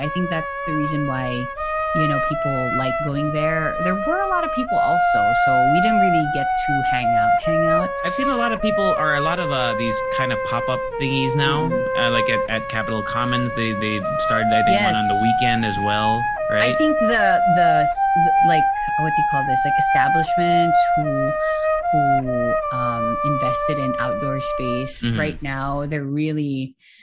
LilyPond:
\new Staff \with { instrumentName = "flute" } { \time 4/4 \tempo 4 = 77 cis''2 dis''4 e''4 | dis''2 f''2 | fis''4 f''8 dis''8 cis''4 dis''8 cis''8 | c''2 ais'4 c''4 |
cis''2 dis''8 f''8 fis''4 | gis''4 dis''4 f''4 g''4 | gis''4 g''4 f''4 dis''4 | f''8 dis''8 d''2. | }